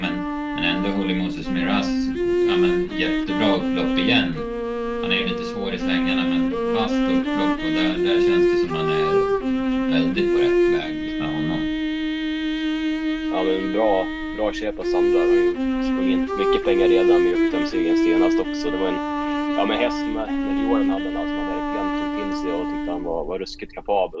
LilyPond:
\new Staff \with { instrumentName = "viola" } { \time 4/4 \tempo 4 = 83 d'2 c'4 f'4 | dis'8 d'8 c'4 ais2 | c'4 ais8 c'8 d'8 dis'8 f'4 | g'4 c'4 f'4 dis'4~ |
dis'1~ | dis'8 f'4 c'4 g'8 f'4 | e'16 d'16 e'4 d'2~ d'8 | cis'4 d'2. | }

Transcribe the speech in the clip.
men, men ändå Holy Moses Miraz, ja, men jättebra upplopp igen. han är lite svår i svängarna men vasst upplopp och där, där känns det som man är väldigt på rätt väg med honom. Ja men bra, bra köp av Sandra. Han har ju sprungit in mycket pengar redan med Ö75-segern senast också. Det var en ja, men häst med, när Jordan hade den där som han verkligen tog till sig och tyckte han var, var ruskigt kapabel.